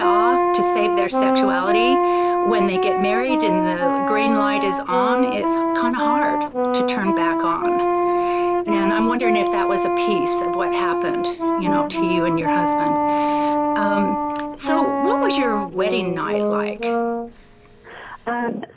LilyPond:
\new Staff \with { instrumentName = "saxophone" } { \time 4/4 \tempo 4 = 111 f'2 c'4 f'4~ | f'4 fis'4 dis'4 cis'4~ | cis'4 b4 e'4 d'4 | b4 e'4 f'2 |
e'4 f'2.~ | f'4 e'8 d'8 e'4 d'4~ | d'2. cis'4~ | cis'4 fis4 gis4 ais4 | }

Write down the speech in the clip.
off to save their sexuality when they get married and the green light is on it's kind of hard to turn back on and I'm wondering if that was a piece of what happened, you know, mm-hmm. to you and your husband. Um, so, what was your wedding night like? Um,